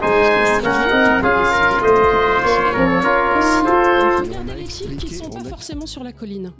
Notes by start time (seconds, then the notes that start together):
0.00 G#3 D#4 C5 G#5
0.63 A#3 C#4 A#4 F#5
0.90 C4 D#4
1.21 C#4 F4 G#4 F5
1.51 A#4
1.81 A3 C5 D#5
2.42 A#3 C#5
2.73 F3 C4 A#4
2.87 A4
3.03 C#4 F4 A#4
3.34 D#4
3.64 F4 A4 C5